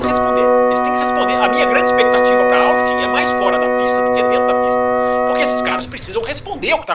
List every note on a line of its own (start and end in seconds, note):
0.00 5.84 B3
0.00 5.83 F#4
0.00 5.84 B4
0.00 5.86 D#5